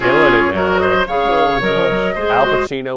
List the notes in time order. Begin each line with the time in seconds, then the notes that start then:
0.00 C#4 F4 G#4 C#5
0.53 F#3 F#4 A#4
0.78 C5 D#5
1.07 C#3 G#4 C#5 F5
1.60 F#3 A#4 D#5
1.74 F3
1.89 F#3
2.14 G#3 G#4 C5
2.41 F#4